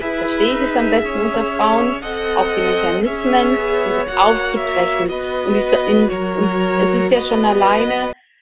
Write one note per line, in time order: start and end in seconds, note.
0.00 0.48 E4
0.00 2.01 G#4
0.00 1.00 B4
0.00 2.01 E5
0.48 0.99 D#4
1.02 2.02 C#4
1.02 2.02 C#5
2.01 3.03 C4
2.01 3.04 A4
2.01 3.03 D#5
2.01 3.03 F#5
3.03 3.54 C#4
3.03 4.07 G#4
3.03 5.08 C#5
3.03 4.06 E5
3.55 4.06 B3
4.07 5.06 A#3
4.07 8.13 F#4
4.07 4.56 F#5
4.56 5.06 E5
5.06 6.08 B3
5.06 6.11 B4
5.06 6.08 D#5
6.08 7.12 F#3
6.08 7.12 A#4
6.08 7.10 C#5
7.11 8.13 B3
7.11 8.13 B4
7.11 8.13 D#5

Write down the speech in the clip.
verstehe ich es am besten unter Frauen, auch die Mechanismen und das aufzubrechen. Und ich, und es ist ja schon alleine,